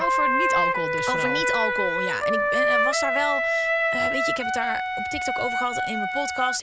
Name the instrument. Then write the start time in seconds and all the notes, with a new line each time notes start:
trumpet
0.00 C5
0.74 B4
2.20 D5
2.92 E5
4.39 F#5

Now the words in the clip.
Over niet-alcohol dus Over niet-alcohol, ja. En ik ben, eh, was daar wel... eh, weet je, ik heb het daar op TikTok over gehad in mijn podcast.